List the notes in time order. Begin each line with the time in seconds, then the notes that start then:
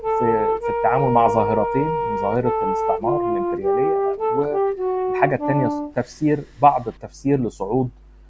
0.00 A4
0.60 A#4
2.41 A4
2.99 F4
3.58 G4
4.16 A4
4.48 G4
4.74 F#4
5.35 D4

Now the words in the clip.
في في التعامل مع ظاهرتين ظاهرة الاستعمار الإمبريالية والحاجة الثانية تفسير بعض التفسير لصعود